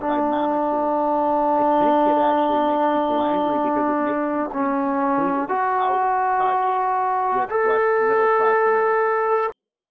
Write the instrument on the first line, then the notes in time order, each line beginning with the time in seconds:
trombone
0.00 D4
4.52 C#4
5.48 F#4
7.50 A4